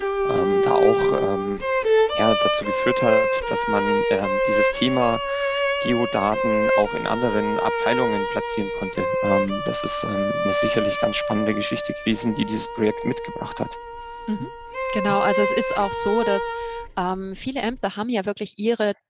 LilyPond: \new Staff \with { instrumentName = "violin" } { \time 4/4 \tempo 4 = 114 g'2. c''8 a'8 | d''4 c''4. ais'4. | c''4 cis''2. | c''4 ais'2.~ |
ais'4 c''4 d''2~ | d''2. ais'4~ | ais'1 | c''2 ais'2 | }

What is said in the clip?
ähm, da auch ähm, ja, dazu geführt hat, dass man ähm, dieses Thema Geodaten auch in anderen Abteilungen platzieren konnte. Ähm, das ist ähm, eine sicherlich ganz spannende Geschichte gewesen, die dieses Projekt mitgebracht hat. Mhm. Genau, also es ist auch so, dass ähm, viele Ämter haben ja wirklich ihre